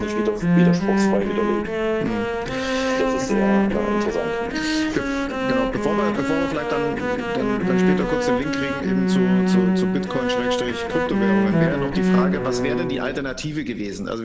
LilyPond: \new Staff \with { instrumentName = "cello" } { \time 4/4 \tempo 4 = 146 gis4 f4 g4 gis4 | a4 ais4 c'2 | g4 gis4 ais4 dis'4 | cis'4 c'4 gis4 cis'4 |
ais4 b8 ais8 gis8 fis4 b8~ | b8 cis'4 fis2~ fis8~ | fis8 b4. ais8 b8 g4 | e8 cis8 fis4 b,2 | }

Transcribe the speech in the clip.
nicht wieder, widerspruchsfrei widerlegen. Mhm. Das ist sehr äh, interessant. Be genau, bevor wir, bevor wir vielleicht dann, dann, dann später kurz den Link kriegen eben zu, zu, zu Bitcoin-Kryptowährungen, wäre noch die Frage, was wäre denn die Alternative gewesen? Also